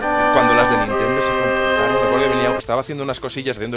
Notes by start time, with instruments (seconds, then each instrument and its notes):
0.00 cello B3, trombone D4, oboe D5, clarinet G5
0.83 cello C4, oboe C5
0.89 trombone G4, clarinet D#5
1.75 trombone G#4